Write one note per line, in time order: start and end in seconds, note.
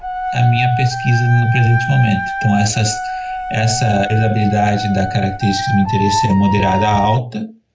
0.00 0.90 F#5
0.90 2.69 G5
2.71 5.39 F#5
5.39 5.84 G5
5.84 6.27 A5
6.27 7.17 A#5